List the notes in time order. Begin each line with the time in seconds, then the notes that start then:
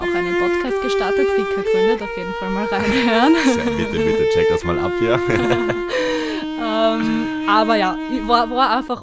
0.00 F4
0.67 G4
1.65 A4
2.00 A#4
3.95 A4
4.62 F4
5.96 D#4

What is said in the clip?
auch einen Podcast gestartet. Rika gründet, auf jeden Fall mal reinhören. Sehr, bitte, bitte, check das mal ab hier. ähm, aber ja, war, war einfach